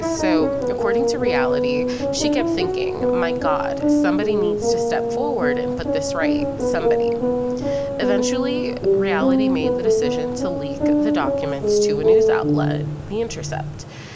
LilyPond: \new Staff \with { instrumentName = "tuba" } { \time 4/4 \tempo 4 = 150 e'8 dis'8 cis'8 b8 ais4 b4~ | b4 cis'8 d'8 e'8 fis'4 b8~ | b8 cis'4 d'4 gis4 ais8~ | ais4. b4 cis'4 d'8 |
cis'8 b8 ais4 b4 cis'4 | b2 g4 c'4 | b8 a8 b4 cis'4 d'4 | cis'4 gis4 a4 d4 | }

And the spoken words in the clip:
so according to reality, she kept thinking, my God, somebody needs to step forward and put this right. Somebody. Eventually, reality made the decision to leak the documents to a news outlet, The Intercept.